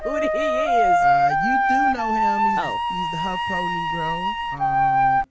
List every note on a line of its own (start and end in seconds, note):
0.00 0.65 D#5
0.65 1.29 F5
1.29 1.94 G5
1.97 2.61 A5
2.61 4.57 A#5
4.59 5.24 G5